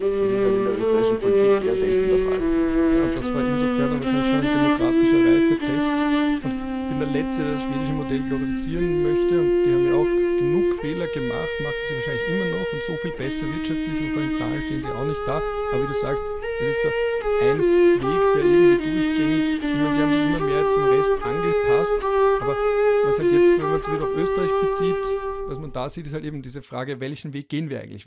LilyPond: \new Staff \with { instrumentName = "viola" } { \time 4/4 \tempo 4 = 75 g4 a8 g8 fis4 e4 | b4 c'8 d'8 e'4 d'4 | c'2. f'4~ | f'4. ais'2~ ais'8~ |
ais'8 dis'2 gis'4.~ | gis'8 ais'4 gis'8 f'8 g'8 f'8 dis'8~ | dis'8 d'4 g'4 gis'4 g'8 | gis'4 f'8 g'16 gis'16 g'2 | }